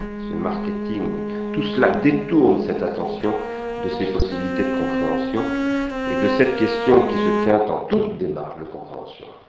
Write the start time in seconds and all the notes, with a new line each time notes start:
0.00 G#3
3.22 A#3
4.31 C4
5.37 C#4
5.90 C4
6.43 A#3
6.96 G#3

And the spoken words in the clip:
ce marketing, tout cela détourne cette attention de ces possibilités de compréhension et de cette question qui se tient en toute démarche de compréhension.